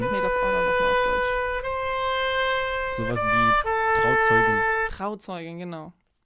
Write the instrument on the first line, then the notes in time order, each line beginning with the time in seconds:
oboe
0.00 B4
1.62 C5
3.14 D5
3.64 A4